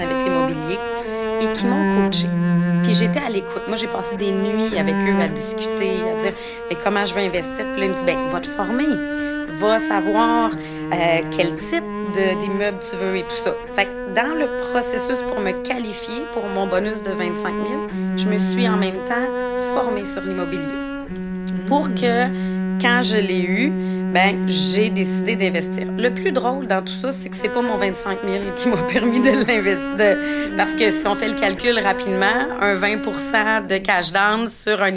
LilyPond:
\new Staff \with { instrumentName = "cello" } { \time 4/4 \tempo 4 = 57 c'8 ais8 a8 g8 f4 ais4 | a8 g8 a4 ais4 c'4 | d'4 dis'4 dis4 gis4 | ais4 b2 ais4 |
gis4 fis4 b4 cis'4 | fis1~ | fis2 b8 ais8 b8 gis8 | cis'8 d'8 dis'8 cis'8 b4 cis'4 | }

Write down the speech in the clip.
avec l'immobilier et qui m'ont coaché. Puis j'étais à l'écoute. Moi, j'ai passé des nuits avec eux à discuter, à dire mais comment je vais investir? Puis là, ils me disent ben, va te former, va savoir euh, quel type d'immeuble tu veux et tout ça. Fait que dans le processus pour me qualifier pour mon bonus de 25 000, je me suis en même temps formée sur l'immobilier. Pour mmh. que quand je l'ai eu, ben j'ai décidé d'investir. Le plus drôle dans tout ça, c'est que c'est pas mon 25 000 qui m'a permis de l'investir. Parce que si on fait le calcul rapidement, un 20% de cash down sur un